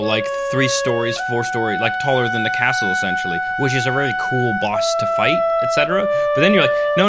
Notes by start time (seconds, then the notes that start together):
0.00 C#5
1.17 F#5
4.71 E5
5.88 D5